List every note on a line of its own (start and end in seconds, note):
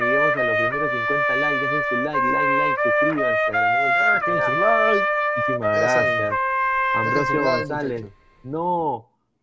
0.00 0.35 D5
0.36 0.70 D#5
0.71 2.11 D5
2.13 2.76 C5
2.76 3.11 D5
3.16 3.51 D#5
3.52 4.21 F5
4.21 5.60 D5
5.62 6.30 D#5
6.30 7.70 C5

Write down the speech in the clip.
Lleguemos a los primeros 50 likes. Dejen su like, like, like, suscríbanse. Agrandemos el Dejen su like. Muchísimas gracias. Ambrosio González. no,